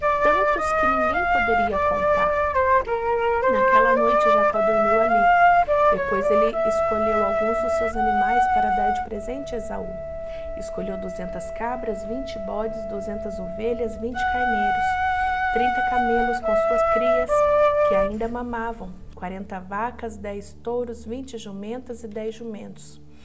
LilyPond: \new Staff \with { instrumentName = "flute" } { \time 4/4 \tempo 4 = 106 d''4 dis''4 f''4 d''4~ | d''8 c''8 ais'4 c''4 d''4 | e''4 f''4 d''8 cis''8 d''8 e''8~ | e''2 fis''2 |
e''1~ | e''1~ | e''4 fis''2.~ | fis''4 e''4. d''4. | }